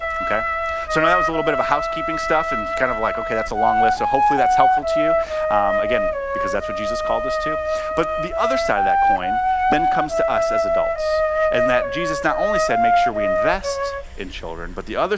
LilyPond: \new Staff \with { instrumentName = "flute" } { \time 4/4 \tempo 4 = 137 e''2 dis''4 e''4~ | e''1 | fis''4 gis''4 fis''4 e''4 | dis''2 cis''4 dis''4~ |
dis''2. e''4 | g''4 fis''2 e''4~ | e''4 dis''2 cis''4 | dis''4 f''4 dis''4 cis''4 | }